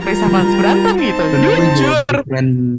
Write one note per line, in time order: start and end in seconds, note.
0.00 0.98 G3
0.00 0.98 F4
0.00 0.97 A#4
0.00 0.97 A#5
0.98 1.94 C4
0.98 1.94 D#4
0.98 1.94 C5
0.98 1.94 A5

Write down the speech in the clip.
Chris Evans berantem gitu. Jujur,